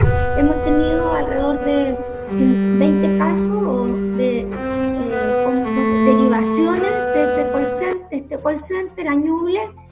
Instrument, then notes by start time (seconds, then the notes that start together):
double bass
0.02 B3
2.27 G3
4.54 C4
5.10 B3
5.64 A3
6.78 B3